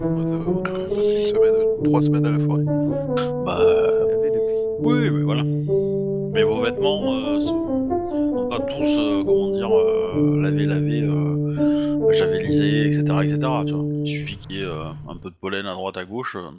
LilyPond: \new Staff \with { instrumentName = "tuba" } { \time 4/4 \tempo 4 = 135 e4 fis4 gis4 a4 | d2 d'8 cis'8 b4 | a2~ a8. d4~ d16~ | d8. g4. a8 b8 g8 c'16~ |
c'16 d'8 e'8 c'8 f'8 d'8 b8 cis'8 d'16~ | d'8. g4 a4 d4~ d16~ | d2 d'4 a4 | d1 | }